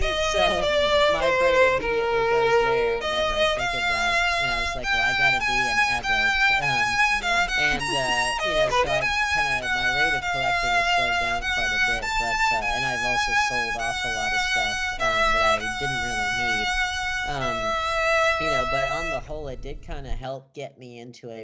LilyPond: \new Staff \with { instrumentName = "violin" } { \time 4/4 \tempo 4 = 100 dis''4 d''4 c''4 ais'4~ | ais'4 dis''4 f''2 | g''4 gis''4 g''4 gis''4 | f''8 fis''8 ais''4 dis''8 b'16 dis''16 gis''4 |
fis''4 f''2 fis''4 | a''4 gis''2 fis''4~ | fis''4 e''4 fis''2~ | fis''4 e''2. | }